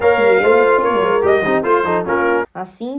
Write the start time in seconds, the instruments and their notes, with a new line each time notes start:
0.00 tuba A#3, trombone A#4, horn C#5, trumpet F5
0.42 tuba A3, trombone F4, horn C5
0.81 tuba A#3, horn A#4, trumpet C#5
1.02 tuba G#3
1.21 tuba G3, trombone G4, trumpet D#5
1.44 tuba C4, trombone D#4, horn G4
1.63 tuba A3, trombone F4, horn F4, trumpet C5
1.83 tuba F3, trombone D#4, horn A4
2.05 tuba A#3, trombone C#4, horn F4, trumpet A#4